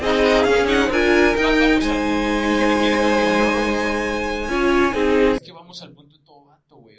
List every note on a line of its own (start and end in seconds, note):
0.00 0.45 C4
0.00 0.47 D#4
0.00 0.89 G#4
0.00 0.43 D#5
0.43 0.89 C#4
0.43 0.68 C#4
0.43 0.65 F5
0.68 0.90 D#4
0.68 0.90 F#5
0.89 1.35 D4
0.89 1.36 F4
0.89 1.78 A#4
0.89 1.36 G#5
1.36 1.81 D#4
1.36 4.49 D#4
1.36 1.80 G5
1.80 4.48 G#3
1.80 4.50 C5
1.80 5.38 G#5
4.48 4.93 C#4
4.48 4.92 F4
4.48 4.94 C#5
4.92 5.38 C4
4.92 5.37 D#4
4.92 5.38 G#4